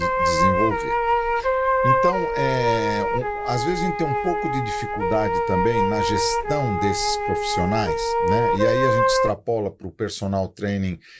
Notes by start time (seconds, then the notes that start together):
0.00 C5
0.70 A#4
1.43 C5
2.12 A#4
3.20 G#4
4.99 A#4
6.43 G#4
7.86 A#4
8.58 C5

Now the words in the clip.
desenvolver. Então, é, um, às vezes a gente tem um pouco de dificuldade também na gestão desses profissionais, né? E aí a gente extrapola para o personal training